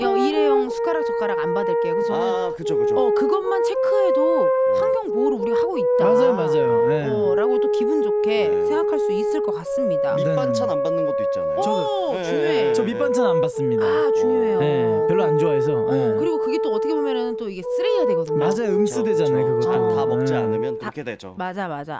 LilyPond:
\new Staff \with { instrumentName = "horn" } { \time 4/4 \tempo 4 = 92 g'8 gis'8 ais'2. | gis'4~ gis'16 ais'8 c''2 gis'16~ | gis'16 ais'8 b'4 ais'4 gis'4~ gis'16~ | gis'2~ gis'8. cis''4~ cis''16~ |
cis''2~ cis''8. a'4 b'16~ | b'8. a'2.~ a'16~ | a'2. b'4 | a'8 gis'8 a'2. | }